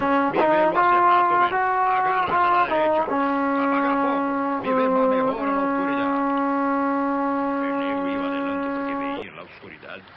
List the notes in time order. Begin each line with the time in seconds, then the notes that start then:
0.00 C#4
0.39 D#4
0.74 F4
1.51 F#4
2.30 F4
2.69 D#4
3.09 C#4
4.63 C4
5.37 C#4